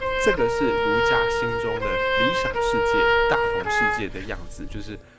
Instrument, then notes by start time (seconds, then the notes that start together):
oboe
0.00 C5
0.37 A#4
1.80 C5
2.54 A#4
3.65 G#4